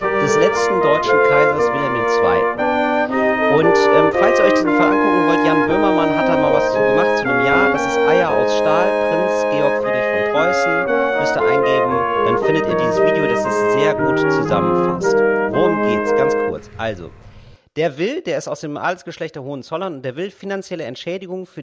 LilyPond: <<
  \new Staff \with { instrumentName = "trumpet" } { \time 4/4 \tempo 4 = 116 d''4. dis''8 f''4 d''4~ | d''4 g''4 dis''4 d''4 | dis''4 f''8 gis''4. g''4~ | g''4 gis''4 f''4 g''4 |
gis''2. dis''4 | f''4 fis''4 f''8 dis''8 cis''4 | dis''8 cis''8 dis''4 c''4 ais'4 | gis'4 ais'4 c''2 | }
  \new Staff \with { instrumentName = "horn" } { \time 4/4 ais'2 c''4 ais'4~ | ais'4 d''4 g'8 a'8 ais'4 | c''4 ais'2. | c''2 gis'4 ais'4 |
c''1 | cis''2 c''4 ais'4~ | ais'2 gis'4 g'4 | f'4 dis'2. | }
  \new Staff \with { instrumentName = "trombone" } { \time 4/4 g'4 f'2.~ | f'4 d'4 dis'4 d'4 | g'4 f'2 dis'4~ | dis'2 cis'2 |
dis'2. gis'4~ | gis'4 cis'8 dis'8 f'2 | dis'2.~ dis'8 cis'8 | c'4 ais4 gis4 ais4 | }
  \new Staff \with { instrumentName = "tuba" } { \time 4/4 g8 a8 ais4 a4 ais4~ | ais4 b4 c'4 g'4 | f'8 dis'8 d'2 dis'8 d'8 | c'8 ais8 gis4 cis'8 c'8 ais4 |
gis1 | cis'4 ais4 a4 ais8 gis8 | g8 f8 g4 gis4 dis4 | f4 g4 gis2 | }
>>